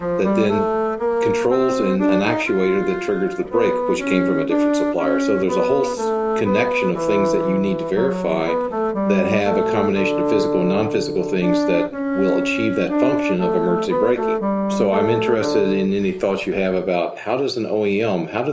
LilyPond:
\new Staff \with { instrumentName = "bassoon" } { \time 4/4 \tempo 4 = 121 f8 g8 a4 ais4 c'4 | d'8 dis'8 f'2 b4 | cis'4 d'4 cis'4 b4 | a4 b4 e2 |
fis4 b8 a8 g4 a4 | d2. d'4 | cis'2 d'4 a4 | b8 a8 g4 a4 d4 | }